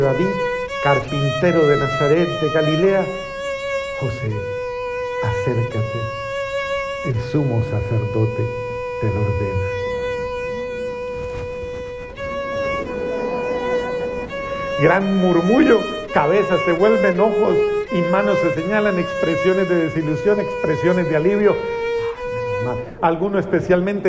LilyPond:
\new Staff \with { instrumentName = "violin" } { \time 4/4 \tempo 4 = 84 b'4 cis''8 dis''8 e''4 dis''4 | cis''2 b'2 | cis''2 b'2~ | b'1~ |
b'4 cis''4 b'2 | cis''4 dis''4. cis''4 c''8 | gis'4 c''4 cis''2 | b'2 ais'4 b'4 | }